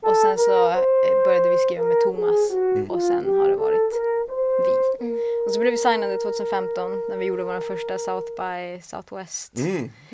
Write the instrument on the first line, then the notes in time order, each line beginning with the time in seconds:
horn
0.03 A4
0.36 A#4
0.73 C5
1.77 A#4
2.14 G#4
2.49 F#4
2.89 F4
3.22 G4
3.57 A4
3.92 A#4
4.28 C5
4.99 A#4